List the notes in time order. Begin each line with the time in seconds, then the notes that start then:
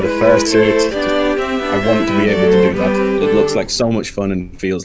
0.00 G#3 E4 B4
0.45 A3 A4 C5
0.89 B3 D4 G4 D5
1.37 C4 E5
1.59 B3 D4
1.81 A3 E4 C5
2.06 G3 B4
2.25 F#3 A3 A4 D5
2.50 C5
2.71 G3 B3 G4 B4
2.95 C4
3.17 D3 D4 A4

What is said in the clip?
the first suit. Just I want to be able to do that. It looks like so much fun and feels